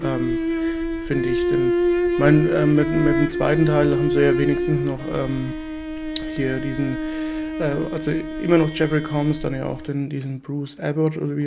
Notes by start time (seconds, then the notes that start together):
0.01 E4
1.11 F4
2.75 E4
3.31 F4
4.96 D#4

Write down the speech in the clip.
Ähm, finde ich. Denn mein, äh, mit, mit dem zweiten Teil haben sie ja wenigstens noch ähm, hier diesen, äh, also immer noch Jeffrey Combs, dann ja auch den, diesen Bruce Abbott oder wie